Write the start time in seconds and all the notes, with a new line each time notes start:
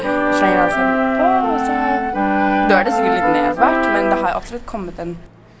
0.00 B3 D4 G4 D5
0.71 C4 E5
1.41 A3 A4 F#5
2.12 G3 D4 B4 G5
2.83 A3 C4 A4 F5
3.19 B3 D4
3.55 C4 E4 G4 E5
3.90 B3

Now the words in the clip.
slenger alle seg på, og så dør det sikkert litt ned etter hvert, men det har absolutt kommet en